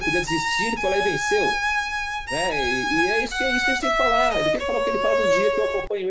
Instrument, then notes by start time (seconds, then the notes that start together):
violin
0.00 G#5
0.26 A#5
0.76 G#5
2.27 A#5
2.51 G#5
3.31 F#5
3.82 E5
4.30 D#5
4.59 C#5